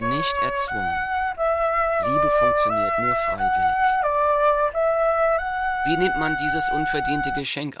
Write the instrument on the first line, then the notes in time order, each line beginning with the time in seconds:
flute
0.01 C#5
0.67 F#5
1.37 E5
2.03 D5
2.69 E5
3.37 F#5
4.02 D5
4.73 E5
5.38 F#5